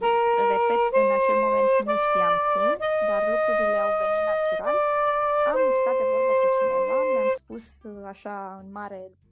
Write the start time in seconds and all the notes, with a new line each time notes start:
0.01 A#4
0.91 C5
1.85 D5
2.79 D#5
4.63 D5
5.53 C5